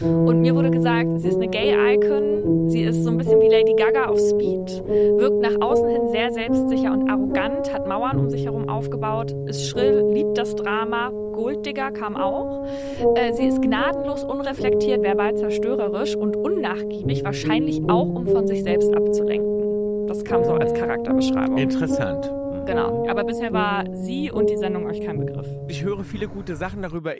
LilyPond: \new Staff \with { instrumentName = "tuba" } { \time 4/4 \tempo 4 = 74 e4. fis8 gis4 e4 | a4 gis8 fis8 gis4 ais4 | c'4 cis'4 cis2 | gis2. cis'4 |
ais8 c'8 cis'4 gis2~ | gis4 cis8 dis8 f8 g8 gis4~ | gis4 ais4 c'4 cis'4 | ais4 fis4 gis4 cis4 | }